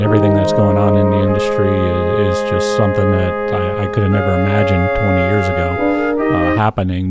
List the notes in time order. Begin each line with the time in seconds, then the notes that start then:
0.00 D#3 D#4 G4 D#5
0.41 G#3 C5
1.26 G#4
4.10 C#4 C#5 F5
5.76 D4 B4
5.96 A#4
6.17 D#4 G4 D#5
6.38 C5